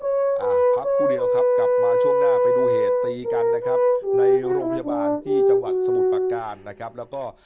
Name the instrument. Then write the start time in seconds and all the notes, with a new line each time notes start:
horn
0.00 C#5
0.40 B4
0.82 C#5
1.17 B4
3.24 A#4
3.61 B4
4.02 G4
4.42 F#4
4.61 E4
4.83 D4
5.25 G4
5.63 F#4